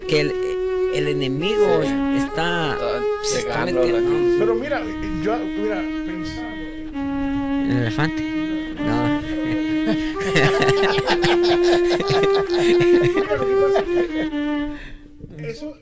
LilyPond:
\new Staff \with { instrumentName = "viola" } { \time 4/4 \tempo 4 = 130 fis'2. gis'4 | cis'4 gis'2. | f'2 dis'2~ | dis'2. cis'4~ |
cis'4 dis'2 d'4 | dis'2 g'2 | f'2 g'4 f'4~ | f'8 g'16 gis'16 g'4 f'8 dis'8 d'4 | }